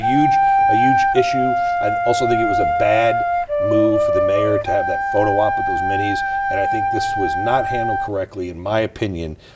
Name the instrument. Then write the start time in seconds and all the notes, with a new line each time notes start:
flute
0.00 G5
1.14 F5
3.48 D5
4.65 G5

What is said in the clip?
huge a huge issue. I also think it was a bad move for the mayor to have that photo op with those minis, and I think this was not handled correctly, in my opinion.